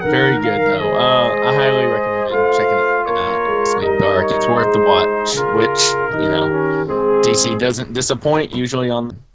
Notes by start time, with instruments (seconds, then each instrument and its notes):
0.00 tuba D#3, horn A#4, trombone A#4, trumpet F#5
0.43 trumpet F5
0.78 tuba G#3, trombone G#4, horn C5, trumpet D#5
2.29 tuba A3, trombone F4, trumpet F5
3.05 tuba A#3, horn A#4, trumpet C#5
3.45 tuba G#3
3.80 tuba G3, trombone D#4, trumpet D#5
4.21 trumpet C#5
4.57 tuba G#3, horn G#4, trumpet C5
5.33 tuba C#3, trombone F4, trumpet A#4
6.10 tuba D#3, trombone D#4, horn G4
6.50 trombone C#4
6.86 tuba G#3, trombone C4, trumpet G#4, horn G#4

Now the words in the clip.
Very good though. Uh I highly recommend checking it out. Sleep Dark. It's worth the watch, which, you know, DC doesn't disappoint usually on